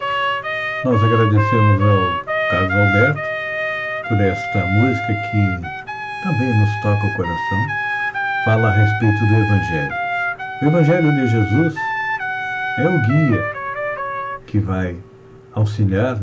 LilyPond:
\new Staff \with { instrumentName = "trumpet" } { \time 4/4 \tempo 4 = 133 cis''4 dis''4 cis''4 c''4 | cis''4 dis''4 f''4 dis''4~ | dis''4 f''2.~ | f''8 fis''8 gis''2. |
ais''4 gis''4 g''4 fis''4 | gis''2 f''4 fis''4~ | fis''2 a''4 fis''4~ | fis''4 e''8 d''8 cis''8 d''8 cis''4 | }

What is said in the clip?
Nós agradecemos ao Carlos Alberto por esta música que também nos toca o coração, fala a respeito do Evangelho. O Evangelho de Jesus é o guia que vai auxiliar